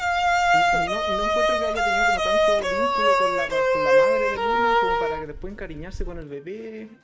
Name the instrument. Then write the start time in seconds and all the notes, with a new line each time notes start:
violin
0.00 F5
0.87 D#5
1.75 F5
2.17 D#5
2.62 C#5
3.49 C5
4.35 A#4